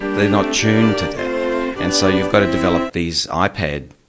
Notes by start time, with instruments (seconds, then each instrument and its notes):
0.00 cello G3, viola A#3, violin D4 G4
0.29 cello A3, viola C4
0.57 cello A#3, viola D4, violin G4 D5
1.13 cello A3, viola C4, violin F4 C5
1.74 cello B3, violin D4 D5, viola G4
2.31 cello C4, violin C4 E5, viola E4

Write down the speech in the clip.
They're not tuned to that. And so you've got to develop these iPad,